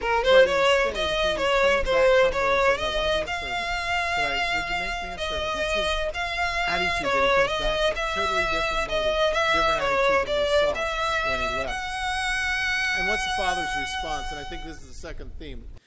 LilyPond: \new Staff \with { instrumentName = "violin" } { \time 4/4 \tempo 4 = 130 ais'8 c''8 cis''4 dis''4 cis''4 | c''4 cis''4 dis''4 f''4~ | f''2.~ f''16 dis''8.~ | dis''4~ dis''16 f''2 cis''8.~ |
cis''16 dis''4 e''2 dis''8.~ | dis''16 e''4 cis''4 d''4 e''8.~ | e''4~ e''16 fis''2~ fis''8.~ | fis''1 | }